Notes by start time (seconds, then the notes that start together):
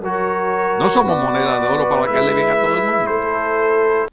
0.00 F#3 F#4 A#4 C#5
1.02 B3 B4 D5
2.04 G#3 E4 E5
3.06 A3 A4 C5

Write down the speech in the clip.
No somos moneda de oro para caerle bien a todo el mundo.